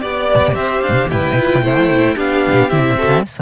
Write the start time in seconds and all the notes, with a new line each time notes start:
0.00 B3 G4 D5
0.54 C4 C5 E5
0.81 D4 F5
1.09 E4 B4 G5
1.37 F4
1.61 A3 E4 C5
2.14 B3 D4 G4 F5
2.69 C4 E4 E5
2.97 F#4 A4